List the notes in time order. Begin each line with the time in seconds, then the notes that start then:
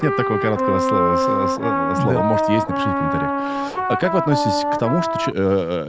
0.00 G4
0.55 C4
1.59 C#4
2.15 D#4
2.67 C#4
3.75 F#4
4.03 E4
4.28 D4
4.82 E4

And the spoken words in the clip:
нет такого короткого с- слова. Да. Может, есть, напишите в комментариях. А как вы относитесь к тому, что э,